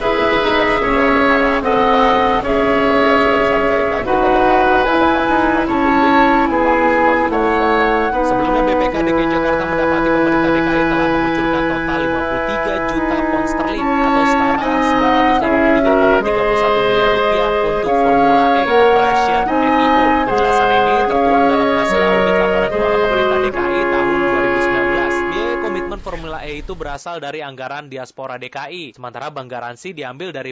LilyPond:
<<
  \new Staff \with { instrumentName = "flute" } { \time 4/4 \tempo 4 = 74 e''2 fis''4 e''4~ | e''4 fis''4 gis''4 a''4 | gis''4 fis''2 gis''4~ | gis''1~ |
gis''4 a''4 gis''8 fis''8 e''4 | dis''2 f''4 fis''4 | gis''4 fis''4 f''8 dis''4.~ | dis''4 cis''2. | }
  \new Staff \with { instrumentName = "oboe" } { \time 4/4 b'4 cis''4 dis''4 cis''4~ | cis''4 b'2 cis''4 | gis'4 cis''4 b'2~ | b'1~ |
b'4 cis''4 dis''4 gis'8 ais'8 | c''2 cis''2 | dis''4 c''4 cis''2 | c''4 gis'2. | }
  \new Staff \with { instrumentName = "clarinet" } { \time 4/4 gis'2 a'4 gis'4~ | gis'4 fis'4 e'2~ | e'2 dis'4 e'4~ | e'1~ |
e'2 dis'4 e'8 fis'8 | gis'2. ais'4 | dis'4 gis'2 ais'4 | gis'8 fis'8 f'2. | }
  \new Staff \with { instrumentName = "bassoon" } { \time 4/4 e'8 dis'8 cis'4 c'4 cis'4~ | cis'4 dis'4 e'8 dis'8 cis'4 | b4 a4 b4 e4~ | e2. e'4 |
dis'4 cis'4 c'4 cis'4 | gis2 cis'4 ais4 | c'4 gis4 cis'4 fis4 | gis4 cis2. | }
>>